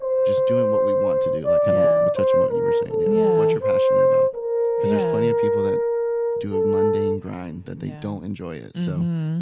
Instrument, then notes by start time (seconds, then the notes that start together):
horn
0.00 C5
1.44 D5
2.15 C5
2.50 A#4
2.89 A4
3.60 C5
4.33 A#4
6.50 A4